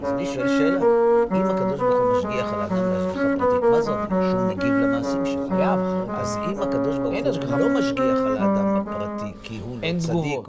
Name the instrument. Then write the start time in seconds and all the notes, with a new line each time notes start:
bassoon
0.00 C#3
0.37 C#4
0.79 A#3
1.30 F#3
1.77 B3
2.22 G#3
2.69 F#3
3.14 C#4
3.38 B3
3.60 A#3
3.84 G#3
4.09 F#3
4.56 C#4
5.00 C#3
5.49 F#3
6.06 G#3
6.55 C#3
7.48 C#4
7.95 C4
8.38 G3
8.84 G#3